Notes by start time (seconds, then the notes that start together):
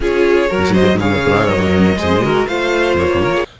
0.00 C#4 F4 G#4 C#5
0.49 F#3 F#4 A#4
0.72 C5 D#5
0.99 C#3 G#4 C#5 F5
1.47 F#3 A#4 D#5
1.96 G#3 G#4 C5
2.22 F#4 A#4
2.47 A3 F4 C5 F5
2.97 A#3 C#5
3.22 A#4
3.35 G#4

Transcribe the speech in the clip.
Ég sitt hérna með Braga Þór Hinriksinni, þú velkomin.